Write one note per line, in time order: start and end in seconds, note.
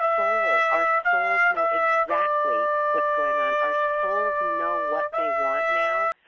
0.00 1.02 E5
1.04 1.55 F5
1.55 2.06 E5
2.08 5.12 D5
5.12 6.12 E5